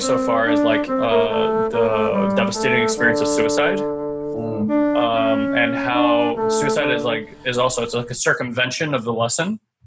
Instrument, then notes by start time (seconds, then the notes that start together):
bassoon
0.00 C4
0.44 D4
0.86 C4
1.09 A#3
1.28 A3
1.72 A#3
1.89 A3
2.12 G3
2.53 A3
2.95 D3
4.67 D4
5.12 C#4
5.91 D4
6.35 A3
6.78 D3